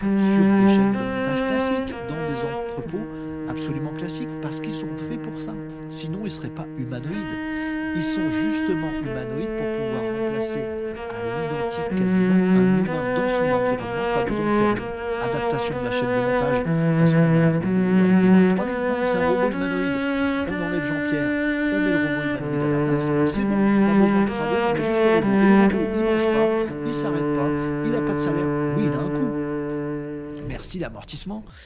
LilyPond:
\new Staff \with { instrumentName = "cello" } { \time 4/4 \tempo 4 = 63 g4 c'4 ais4 dis4~ | dis2.~ dis8 dis'8~ | dis'4. a2 ais8~ | ais8 fis4 b4 ais8 gis8 ais8~ |
ais8 b4 e4 fis4 b8~ | b8 cis'4 d'2 d8~ | d8 g4 ais8 a8 g8 a4 | d1 | }